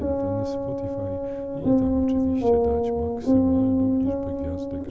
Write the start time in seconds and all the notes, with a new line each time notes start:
0.00 C#4
1.64 C4
2.41 A#3
3.25 C4
4.04 C#4